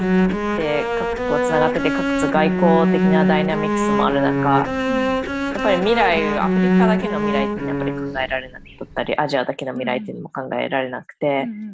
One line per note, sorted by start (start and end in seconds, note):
0.00 0.29 F#3
0.32 0.60 G#3
0.60 1.17 A#3
1.17 1.75 B3
1.76 2.33 C#4
2.33 3.49 F#3
3.51 4.08 G#3
4.08 4.65 C#3
4.65 5.23 C4
5.26 5.55 C#4
5.55 5.83 C4
5.83 6.12 A#3
6.13 6.41 G#3
6.41 6.99 F#3
7.01 7.57 G#3
7.57 8.15 C#3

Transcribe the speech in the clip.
で各国つながってて各つ外交的なダイナミクスもある中、うん、やっぱり未来アフリカだけの未来っていうのはやっぱり考えられなかったりアジアだけの未来っていうのも考えられなくて、やっ